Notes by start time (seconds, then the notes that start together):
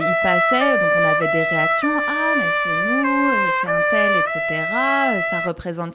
0.00 E5
0.59 D5
1.21 E5
1.81 D5
3.03 C5
3.66 D5
4.26 E5